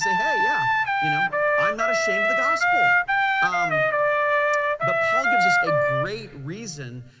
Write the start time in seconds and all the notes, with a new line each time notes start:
0.00 A5
0.86 G5
1.31 D5
1.78 E5
2.60 F5
3.07 G5
3.52 F5
3.70 D#5
3.91 D5
4.79 E5
5.23 F5
5.65 D5